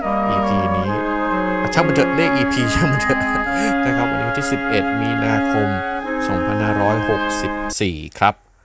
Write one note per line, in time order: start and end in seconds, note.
0.00 0.87 G3
0.00 0.87 A#3
0.00 0.86 A#4
0.00 0.43 D#5
0.43 0.83 C#5
0.83 1.30 G#3
0.83 1.73 D#4
0.83 6.86 G#4
0.83 1.69 C5
1.30 1.72 F#3
1.72 2.15 F3
1.72 3.01 C#4
1.72 2.58 C#5
2.16 2.59 C#3
2.58 3.44 G#3
2.58 3.44 D#5
3.01 3.44 C4
3.44 5.16 C#3
3.44 6.02 C#4
3.44 5.57 F5
5.17 6.02 C#4
5.57 6.00 F#5
6.01 6.85 C4
6.01 7.73 D#4
6.01 7.72 G#5
6.85 7.71 G#3
6.85 7.73 C5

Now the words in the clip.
EP นี้ ช่างมันเถอะเลข EP ช่างมันเถอะ นะครับ วันนี้วันที่ 11 มีนาคม 2564 ครับ